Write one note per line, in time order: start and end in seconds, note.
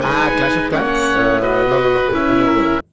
0.00 0.73 G#3
0.00 0.71 D#4
0.00 0.71 B4
0.00 0.70 G#5
0.71 1.39 A#3
0.71 1.41 C#4
0.71 1.41 C#5
0.71 1.41 F#5
1.39 2.09 B3
1.39 2.11 F#4
1.39 2.45 B4
1.39 2.11 D#5
2.11 2.81 C#4
2.11 2.81 E4
2.11 2.81 E5
2.45 2.80 A#4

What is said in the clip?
güey. Ah, Clash of Clans. Ah, no, no, no. Uno.